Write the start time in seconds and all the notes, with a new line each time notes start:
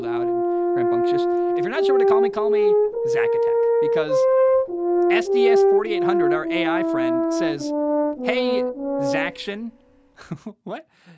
0.00 F4
1.73 G4
2.33 G#4
2.93 A#4
4.07 C5
4.68 F4
5.25 G4
5.84 F4
6.40 E4
7.58 D4
8.16 B3
8.74 C#4